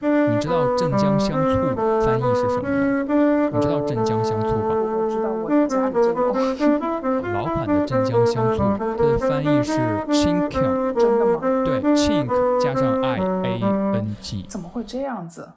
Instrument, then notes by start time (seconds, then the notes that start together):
bassoon
0.01 D4
0.45 B3
0.91 G3
1.31 C4
1.75 A3
2.20 B3
2.61 C#4
3.07 D4
3.51 D3
3.94 A3
5.46 D4
5.69 C4
5.93 A#3
6.14 B3
6.33 C4
6.59 D4
6.80 E4
7.02 C4
7.22 F4
7.44 E4
7.65 D4
7.90 C4
8.11 A#3
8.35 A3
8.57 G3
8.78 A3
8.96 A#3
9.20 C4
9.44 D4
9.66 D#4
10.06 D4
10.53 C4
10.94 A#3
11.41 C4
11.81 D4
12.27 B3
12.73 C4
13.16 F#3
13.60 G3